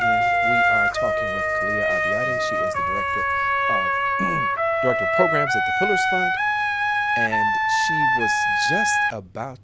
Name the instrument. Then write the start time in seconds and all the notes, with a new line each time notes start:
trumpet
0.00 F5
0.94 D#5
2.74 C#5
4.56 E5
5.47 F#5
6.37 G#5
7.31 A5
8.19 G#5